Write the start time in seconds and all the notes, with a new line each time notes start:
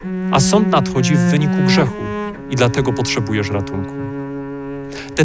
0.02 F#3
0.94 F3
1.39 F#3
1.87 G#3
2.36 C#3